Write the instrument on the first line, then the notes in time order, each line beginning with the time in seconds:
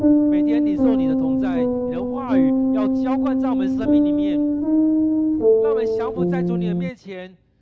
tuba
0.00 D4
0.77 C4
1.54 B3
2.29 C4
3.85 D4
4.61 D#4
5.40 A3
6.16 F3